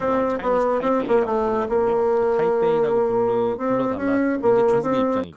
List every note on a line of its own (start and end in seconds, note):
0.00 0.38 C4
0.42 0.81 B3
0.81 1.02 C4
1.08 1.25 A#3
1.25 1.67 A3
1.68 3.57 A#3
3.57 3.96 C4
3.96 4.38 C#4
4.42 4.82 A#3
4.82 5.24 C4